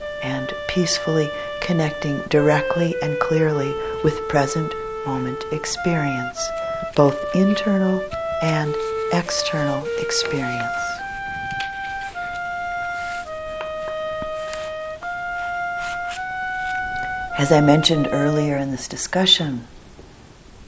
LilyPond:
\new Staff \with { instrumentName = "clarinet" } { \time 4/4 \tempo 4 = 104 d''1 | c''4 b'4 a'2~ | a'2 f''4 e''4 | d''2 e''4 a'4 |
d''4 ais'4 f''4 g''4~ | g''4 f''2 dis''4~ | dis''2 f''2 | fis''2 f''4 dis''4 | }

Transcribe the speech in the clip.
and peacefully connecting directly and clearly with present moment experience, both internal and external experience. As I mentioned earlier in this discussion,